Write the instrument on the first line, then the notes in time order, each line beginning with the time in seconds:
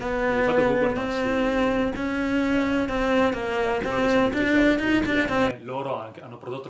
cello
0.00 B3
0.96 C4
1.96 C#4
2.88 C4
3.33 A#3
3.83 C4
4.33 D4
4.78 D#4
5.05 D4
5.28 C4